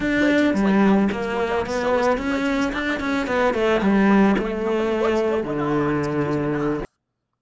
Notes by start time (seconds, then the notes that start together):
0.00 D4
0.54 G3
1.11 A#3
1.66 B3
2.17 C#4
2.72 D4
3.00 C#4
3.27 B3
3.54 A3
3.81 G3
4.38 A3
5.43 D3